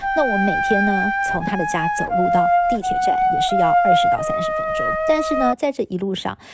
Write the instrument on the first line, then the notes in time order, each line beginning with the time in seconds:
flute
0.00 G5
1.39 G#5
2.08 F5
2.80 F#5
3.48 F5
4.16 D#5